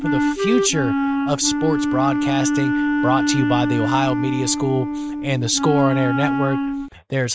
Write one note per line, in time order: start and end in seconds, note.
0.00 0.34 D4
0.35 0.68 G4
0.68 1.37 C#4
1.40 5.52 D4
5.52 6.88 C#4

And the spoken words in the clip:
for the future of sports broadcasting brought to you by the Ohio Media School and the Score on Air Network. There's